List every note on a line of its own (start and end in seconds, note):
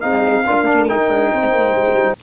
0.00 0.46 C4
0.00 0.44 D#4
0.00 0.45 G#4
0.00 0.86 F5
0.46 0.89 D4
0.46 0.65 F4
0.46 1.32 A#4
0.65 0.86 D4
0.88 2.14 D#4
0.88 1.09 D#4
0.88 2.14 G5
1.09 1.30 D4
1.32 1.51 C4
1.32 2.14 C5
1.51 1.73 A#3
1.75 1.93 G#3
1.93 2.14 G3